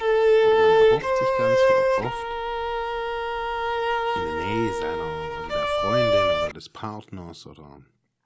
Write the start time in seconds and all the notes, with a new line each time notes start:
0.00 A4
1.01 C5
2.04 A#4
5.49 D5